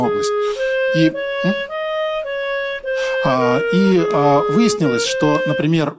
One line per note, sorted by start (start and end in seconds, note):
0.00 0.55 G#4
0.55 1.12 C5
1.13 1.69 C#5
1.69 2.24 D#5
2.24 2.81 C#5
2.83 3.37 C5
3.37 3.94 A#4
3.96 4.80 G#4
4.80 5.06 A#4
5.06 5.62 C5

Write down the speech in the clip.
область. И, а, и а, выяснилось, что, например,